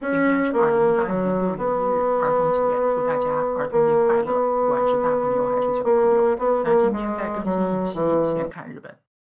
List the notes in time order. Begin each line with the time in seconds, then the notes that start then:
0.01 C#4
0.53 A#3
1.07 F#3
1.57 B3
3.71 A#3
4.25 B3
5.84 A#3
6.38 B3
6.64 A#3
6.91 G#3
7.44 F#3
7.94 E3